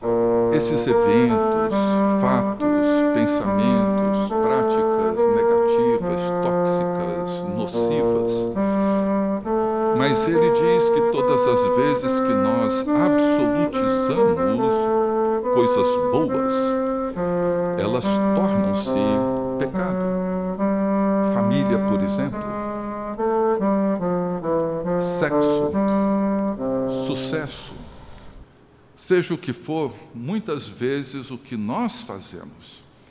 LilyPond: \new Staff \with { instrumentName = "bassoon" } { \time 4/4 \tempo 4 = 70 ais,4 ais8 a8 g4 d'4 | g4 a4 ais4 f4~ | f4 ais,4 g4 a4 | ais4 b4 c'4 d'4 |
c'8 ais16 c'16 a4 b4 c'4 | f4 g4 c4 fis4 | g2 gis4 a8 g8 | f8 e8 f8 d8 g4 c4 | }